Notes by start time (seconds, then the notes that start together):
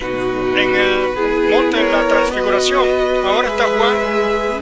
0.00 B2 D#4 F#4 B4
1.15 B3 E4 G#4
1.74 A#4 C#5
2.30 F#4 B4 D#5
3.44 G#3 G#4 E5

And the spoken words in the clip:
en el monte de la transfiguración. Ahora está Juan